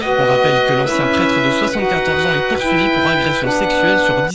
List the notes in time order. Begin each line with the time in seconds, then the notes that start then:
0.00 B3 F#4 B4 D#5
0.85 C#4 E4 E5
1.72 D#4 F#4 F#5
2.58 E4 G5
3.42 B3 D4 F#5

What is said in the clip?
On rappelle que l'ancien prêtre de 74 ans est poursuivi pour agression sexuelle sur 10